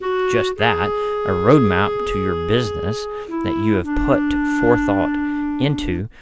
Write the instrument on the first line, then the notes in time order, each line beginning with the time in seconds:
clarinet
0.00 F#4
0.56 G#4
3.28 E4
3.83 D4